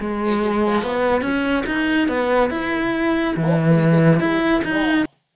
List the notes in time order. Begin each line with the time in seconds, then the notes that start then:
0.00 G#3
0.82 B3
1.21 C#4
1.66 D#4
2.08 B3
2.50 E4
3.36 E3
4.19 E4
4.64 D#4